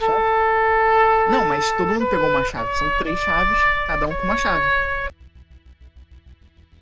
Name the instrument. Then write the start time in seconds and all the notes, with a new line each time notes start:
oboe
0.00 A4
1.99 B4
2.56 C#5
3.05 D5
4.09 C#5